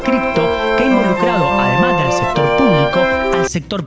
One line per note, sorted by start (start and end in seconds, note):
0.00 0.33 C4
0.00 1.18 E4
0.00 2.04 C5
0.00 1.16 G5
0.33 0.57 A#3
0.57 0.86 A3
0.89 1.17 G3
1.16 1.46 F3
1.16 2.92 F4
1.16 2.32 A5
1.48 1.74 G3
1.74 2.32 F3
2.04 2.19 D5
2.23 2.34 E5
2.33 2.91 A#3
2.33 2.91 D5
2.33 3.47 G5
2.91 3.47 C4
2.91 3.47 E4
2.91 3.20 C5
3.22 3.47 G4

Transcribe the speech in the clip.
cripto que ha involucrado, además del sector público, al sector